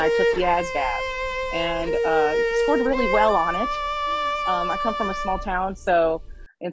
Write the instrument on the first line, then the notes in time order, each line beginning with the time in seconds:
viola
0.00 A#4
0.40 C5
1.86 A#4
2.92 C5
3.28 D5